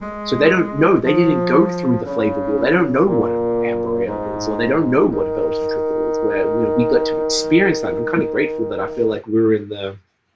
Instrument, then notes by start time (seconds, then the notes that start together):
bassoon
0.00 G#3
1.03 F3
2.03 C#3
3.05 A#2
4.06 G#2
5.11 D#3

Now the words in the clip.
So they don't know. They didn't go through the flavor wheel. They don't know what an amber ale is, or they don't know what a Belgian triple is. Where you know we got to experience that. I'm kind of grateful that I feel like we were in the